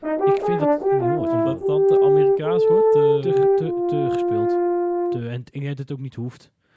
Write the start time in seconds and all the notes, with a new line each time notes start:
0.02 D#4
0.19 G4
0.42 G#4
0.60 D4
0.81 G4
1.00 F4
1.17 E4
1.60 G4
2.42 A4
3.22 G4
3.61 F4